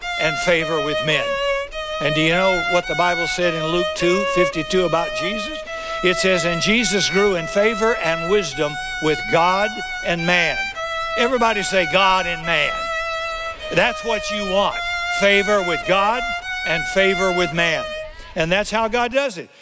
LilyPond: \new Staff \with { instrumentName = "violin" } { \time 4/4 \tempo 4 = 106 f''4 dis''4 cis''4 dis''4 | f''4 fis''4 dis''4 cis''4 | dis''2 e''2 | fis''4 e''2 fis''4~ |
fis''2 g''4 e''4 | fis''2 e''2 | dis''2 f''4 fis''8 f''8 | dis''8 f''8 fis''4 f''4 dis''4 | }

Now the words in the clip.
and favor with men. And do you know what the Bible said in Luke 2 52 about Jesus? It says, And Jesus grew in favor and wisdom with God and man. Everybody say, God and man. That's what you want favor with God and favor with man. And that's how God does it.